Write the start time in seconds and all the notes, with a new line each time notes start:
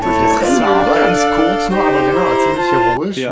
0.00 A3 E4 C#5 A5
0.40 F4 D5 F5
0.47 D4
0.63 G4
0.87 A4
1.69 D#4 G4 C5 G5
2.13 E4 A#5
2.56 F4 A5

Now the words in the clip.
Durch den das brennenden zwar auch Wald. ganz kurz nur, aber genau, ziemlich heroisch, Ja.